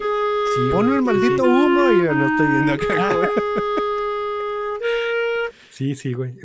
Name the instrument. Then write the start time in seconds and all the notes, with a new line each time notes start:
clarinet
0.00 G#4
1.04 F#4
1.39 F4
2.06 D#4
2.76 G#4
4.80 A#4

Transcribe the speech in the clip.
sí, Ponme el maldito sí. humo y lo no estoy viendo acá. Ah. Sí, sí, güey.